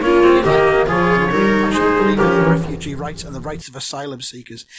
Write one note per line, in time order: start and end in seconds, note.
0.00 0.43 A#3
0.00 0.23 C#4
0.00 0.42 F4
0.00 0.44 C#5
0.23 0.44 C4
0.42 0.88 D#3
0.42 0.86 A#3
0.42 0.86 G4
0.42 0.88 D#5
0.86 1.31 F3
0.86 1.29 F4
0.86 1.30 G#4
0.86 1.74 C#5
1.31 1.74 G3
1.31 2.17 D#4
1.31 1.71 A#4
1.71 1.96 G#3
1.71 2.15 G#4
1.71 2.17 C5
1.97 2.18 G3
2.17 2.41 F3
2.17 2.61 C#4
2.17 2.60 G4
2.17 2.61 A#4
2.41 2.62 E3